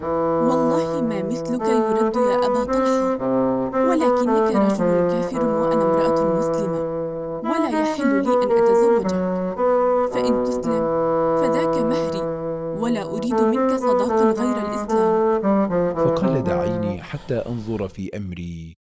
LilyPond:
\new Staff \with { instrumentName = "bassoon" } { \time 4/4 \tempo 4 = 113 e2. a4 | b4 c'4 c4 c'8 b8 | a8 g8 f4 e2~ | e2 e'8 dis'8 cis'8 b8 |
ais4 fis4 b4 b,4 | e1~ | e4 a8 c'8 b8 a8 gis4 | a4 g8 f8 e8 c8 f4 | }